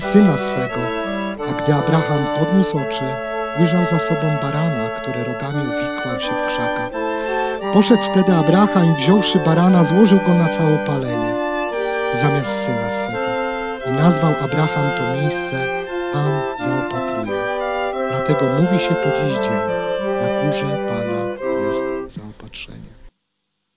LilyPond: <<
  \new Staff \with { instrumentName = "violin" } { \time 4/4 \tempo 4 = 87 e''2 fis''2 | e''1 | fis''4 g''4 a''4 ais''4 | a''2 g''2 |
a''4 g''4 f''2 | e''4 f''4 g''4 a''4~ | a''4 g''8 f''8 e''4 f''4 | e''8 d''2~ d''8 c''4 | }
  \new Staff \with { instrumentName = "clarinet" } { \time 4/4 b'4 cis''4 d''2 | cis''1 | d''2 c''4 d''4~ | d''4. c''8 b'2 |
d''2. c''4~ | c''1 | f''8 e''8 d''4 c''2~ | c''2 b'4 g'4 | }
  \new Staff \with { instrumentName = "saxophone" } { \time 4/4 g'8 fis'8 e'4 a'2~ | a'1~ | a'4 d'4 e'8 fis'8 g'4~ | g'4 fis'4 d'2 |
f'4 g'4 ais'4 a'4 | g'4 a'4 f'8 g'8 f'8 g'8 | f'4 g'2 f'8 g'8 | a'4 g'4. f'8 e'4 | }
  \new Staff \with { instrumentName = "bassoon" } { \time 4/4 g4 a8 g8 d8 e8 d4 | a1 | d'8. c'16 b4 a4 g4 | d'4 d4 g2 |
d'4 ais4 g4 c'4 | c4 f2 f'8 e'8 | d'8 c'8 b4 c'8 b8 a4 | g8 f8 g2 c4 | }
>>